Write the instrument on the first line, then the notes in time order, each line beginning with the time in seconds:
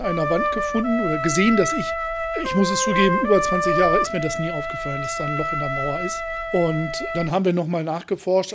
flute
0.02 D5
0.83 E5
2.44 C5
3.24 D5
4.04 E5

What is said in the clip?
einer Wand gefunden oder gesehen, dass ich ich muss es zugeben, über 20 Jahre ist mir das nie aufgefallen, dass da ein Loch in der Mauer ist. Und dann haben wir nochmal nachgeforscht.